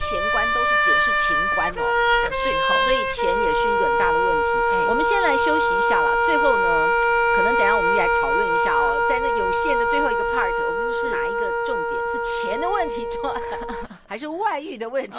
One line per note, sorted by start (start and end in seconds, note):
0.00 1.72 D5
1.75 2.30 A#4
2.30 3.16 C5
3.17 13.84 A#4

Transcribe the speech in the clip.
钱关都是检视情关哦的时候，所以钱也是一个很大的问题。哎，我们先来休息一下啦。最后呢，可能等一下我们来讨论一下哦，在那有限的最后一个 part，我们是哪一个重点是钱的问题，还是外遇的问题？